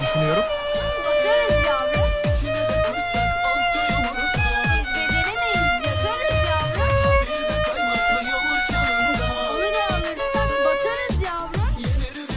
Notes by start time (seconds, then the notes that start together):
0.00 D#5
0.48 D5
2.44 D#5
2.92 F5
4.13 F#5
4.37 G#5
4.83 F#5
5.34 F5
5.80 D#5
6.77 C#5
7.26 D#5
7.75 F5
8.23 F#5
8.71 F5
9.19 D#5
10.16 C#5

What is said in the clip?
düşünüyorum. Bakarız yavrum İçine de kırsak altı yumurta. Biz beceremeyiz yakarız yavrum Bir de kaymaklı yoğurt yanında. Onu da alırsak batarız yavrum Yenir